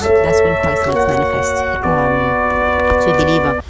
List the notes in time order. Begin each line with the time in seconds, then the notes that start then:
0.00 A3 A4 C#5 E5
0.87 A#3 F#4
0.95 F#5
1.82 B3 B4 D5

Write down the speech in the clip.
That's when Christ makes manifest um, to a believer,